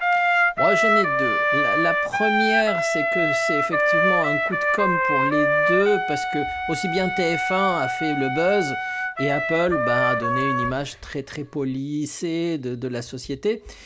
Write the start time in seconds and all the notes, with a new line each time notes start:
0.00 F5
0.56 E5
1.03 D5
2.12 G5
2.66 E5
3.71 D5
4.23 E5
4.51 D5
4.78 C5
5.30 D5
5.85 F#5
9.15 E5
9.70 D5
10.21 C#5